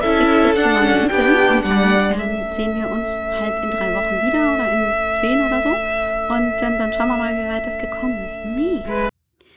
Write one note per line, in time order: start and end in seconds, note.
0.00 0.56 C#4
0.00 0.56 E4
0.00 1.08 A4
0.00 0.54 E5
0.55 1.09 D4
0.55 0.82 D4
0.55 1.08 F#5
0.82 1.08 C#4
1.08 1.63 B3
1.08 2.18 D4
1.08 1.63 G4
1.08 1.61 G5
1.61 2.15 G3
1.61 2.17 D5
1.61 2.15 F#5
2.15 8.84 A3
2.15 9.09 C#4
2.15 8.86 A4
2.15 9.09 E5
8.86 9.09 G#3
8.86 9.09 B4